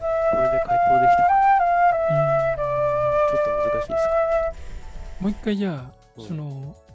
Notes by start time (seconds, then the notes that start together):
0.00 E5
0.66 F5
1.28 G5
1.59 F5
1.91 E5
2.57 D5
3.88 E5